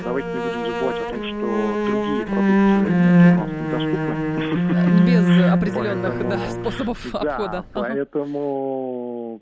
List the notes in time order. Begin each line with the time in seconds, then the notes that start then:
0.00 A#3
1.14 G#3
2.27 G3
2.88 F3
3.38 D#3
4.54 F3
5.66 A#2